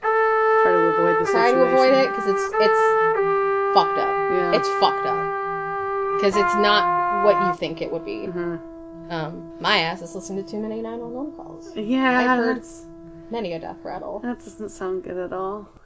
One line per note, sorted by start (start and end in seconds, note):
0.03 1.25 A4
1.25 2.51 G4
2.52 3.15 A4
3.15 6.31 G4
6.32 7.56 F4
7.56 15.77 E4